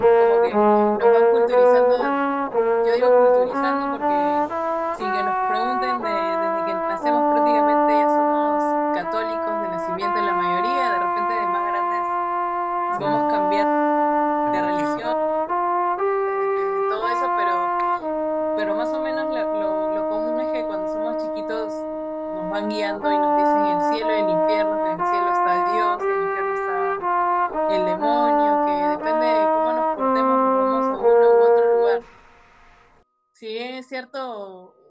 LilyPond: \new Staff \with { instrumentName = "trombone" } { \time 4/4 \tempo 4 = 60 ais8 gis8 ais8 b8 cis'8 ais8 b8 cis'8 | d'8 e'8 fis'4 e'4 d'4~ | d'4 e'4 f'2~ | f'4 d'2 dis'8 f'8 |
g'4 f'4 dis'2~ | dis'2. d'4 | dis'4 f'4 g'4 f'8 dis'8 | d'4 dis'4 c'4 ais4 | }